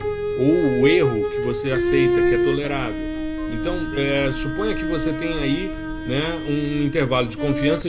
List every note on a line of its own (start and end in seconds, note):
0.00 1.72 G#4
1.72 2.58 F4
2.62 7.37 D#4
7.37 7.80 D4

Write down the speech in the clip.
ou o erro que você aceita, que é tolerável. Então, é, suponha que você tem aí né, um intervalo de confiança